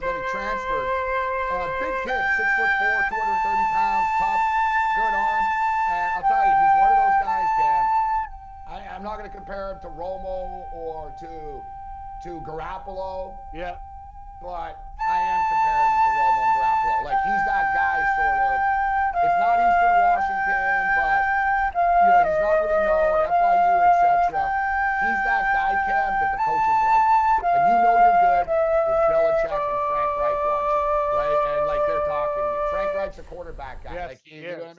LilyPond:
\new Staff \with { instrumentName = "flute" } { \time 4/4 \tempo 4 = 58 c''2 g''4 a''4~ | a''2 g''4 a''4 | g''1~ | g''2~ g''8 a''4.~ |
a''8 g''2 f''4 g''8~ | g''4 f''8 dis''4 f''4 g''8~ | g''4. a''4 f''4 e''8~ | e''8 d''2.~ d''8 | }